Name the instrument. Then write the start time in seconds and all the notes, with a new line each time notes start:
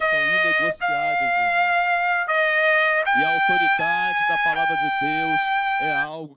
trumpet
0.00 D#5
0.80 F5
2.28 D#5
3.06 G5
3.78 G#5
4.55 G5